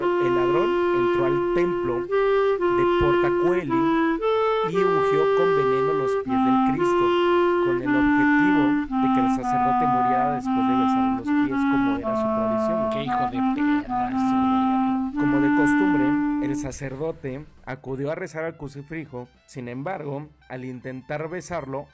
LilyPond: \new Staff \with { instrumentName = "clarinet" } { \time 4/4 \tempo 4 = 115 f'1 | g'4 f'2 e'4 | a'4 g'2. | c'4 f'2 d'4~ |
d'4 c'4 b2 | c'4. d'8 cis'4 a4~ | a4 b8 c'8 d'8 b8 c'4~ | c'4 d'2. | }